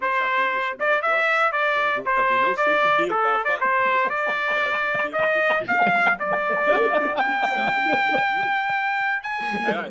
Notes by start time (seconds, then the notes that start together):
0.01 C5
0.79 D5
1.02 E5
1.52 D5
2.05 C5
2.56 D5
3.10 A4
3.44 D5
3.60 C5
4.09 D5
5.12 D#5
5.67 F5
6.19 D5
7.18 G5
9.22 G#5